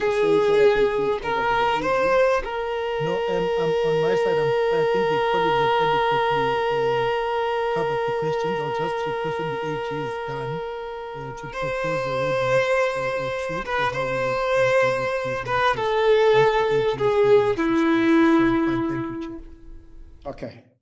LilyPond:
\new Staff \with { instrumentName = "violin" } { \time 4/4 \tempo 4 = 99 gis'2 ais'4 c''4 | ais'1~ | ais'1~ | ais'1~ |
ais'2. c''4~ | c''2~ c''8 b'8 c''4~ | c''4. b'8 a'2 | gis'4 e'2. | }